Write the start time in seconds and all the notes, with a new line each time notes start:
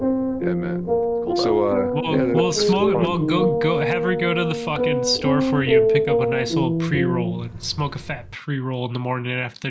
0.00 C4
0.40 F3
0.87 A#3
1.27 F4
1.70 B3
2.10 C4
2.33 A#3
2.54 G#3
2.78 G3
3.00 F3
3.18 D#3
3.36 A#3
4.76 B3
5.22 C4
5.66 A3
6.07 A#3
6.49 E3
6.93 F3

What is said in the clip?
yeah, man. It's cool though. So uh, We'll yeah, that- we'll smoke. fun. We'll go go have her go to the fucking store for you and pick up a nice old pre roll and smoke a fat pre roll in the morning after